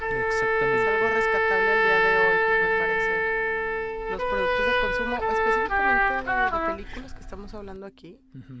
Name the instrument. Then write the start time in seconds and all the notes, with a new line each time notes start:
oboe
0.00 A4
4.18 B4
5.20 A4
5.69 G4
6.26 F#4
6.50 E4